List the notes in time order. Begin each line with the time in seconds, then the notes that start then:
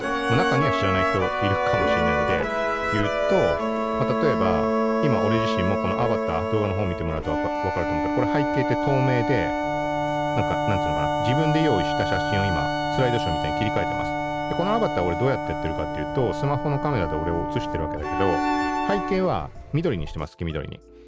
0.00 A#3 C#4 C#5 F#5
0.61 E5
1.19 B3 F#4 B4 D5
1.81 A3
2.38 G#3 E4 E5
3.03 D5
3.58 A3 A4 C#5
7.21 D4 F#5
9.62 D3
18.01 D4 F#4 A5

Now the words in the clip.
まあ、中には知らない人いるかもしれないので、言うと、まあ、例えば、今俺自身もこのアバター動画の方を見てもらうとわかると思うけどこれ背景って透明でなんかなんつうのかな自分で用意した写真を今スライドショーみたいに切り替えてます。でこのアバター俺どうやってやってるかっていうとスマホのカメラで俺を映してるわけだけど背景は緑にしてます黄緑に。